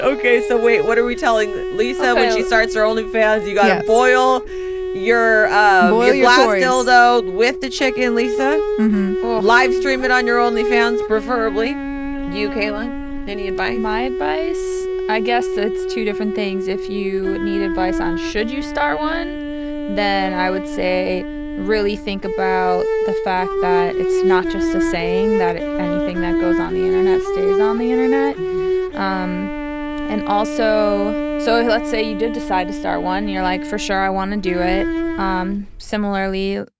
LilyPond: \new Staff \with { instrumentName = "viola" } { \time 4/4 \tempo 4 = 54 gis'4 fis'2 gis'4 | fis'2. gis'4 | fis'4 gis'4 cis'2 | fis'2.~ fis'8 e'8~ |
e'8 d'2.~ d'8 | a'4 g'8 fis'8 e'8 a'8 d'8 e'8 | fis'8 g'8 a'8 fis'8 d'2~ | d'2. e'4 | }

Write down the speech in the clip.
Okay, so wait, what are we telling Lisa when she starts her OnlyFans? You gotta Yes. boil your um Boil your your glass toys. dildo with the chicken, Lisa. Mm-hmm. Oh, Live stream it on your OnlyFans, preferably. You, Kayla, any advice? My advice, I guess it's two different things. If you need advice on should you start one, then I would say really think about the fact that it's not just a saying that anything that goes on the internet stays on the internet. Mhm. Um, and also, so let's say you did decide to start one, you're like, for sure, I want to do it. Um, similarly